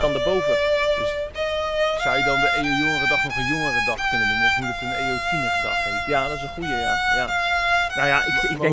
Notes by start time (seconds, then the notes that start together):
0.00 D5
1.34 D#5
1.99 F5
2.63 G5
3.29 G#5
3.97 G5
4.61 F5
6.61 F#5
7.27 F5
7.89 F#5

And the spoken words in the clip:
dan daarboven. Dus zou je dan de EO Jongerendag nog een Jongerendag kunnen noemen? Of moet het een EO Tienerdag heten? Ja, dat is een goeie, ja. ja. Nou ja, ik, ik maar denk...